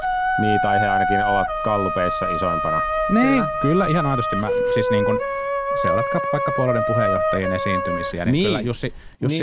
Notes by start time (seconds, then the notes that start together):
0.00 F#5
1.47 D#5
4.44 B4
5.19 C#5
6.65 D#5
7.41 C#5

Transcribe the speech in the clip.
Niin, tai he ainakin ovat kallupeissa isoimpana. Niin, Kyllä. kyllä, ihan aidosti. Mä, siis niin kuin, seuratkaa vaikka puolueiden puheenjohtajien esiintymisiä, niin, Niin. kyllä Jussi, Jussi Niin.